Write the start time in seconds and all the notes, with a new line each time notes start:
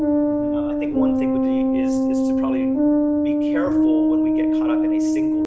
0.00 D4
0.93 C4
2.74 D4
3.66 D#4